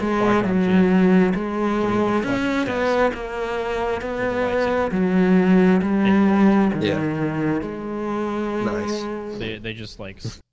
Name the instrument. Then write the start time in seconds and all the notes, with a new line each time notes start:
cello
0.00 G#3
0.44 F#3
1.34 G#3
2.23 C#4
2.66 B3
3.13 A#3
4.01 B3
4.91 F#3
5.82 G3
6.72 D#3
7.61 G#3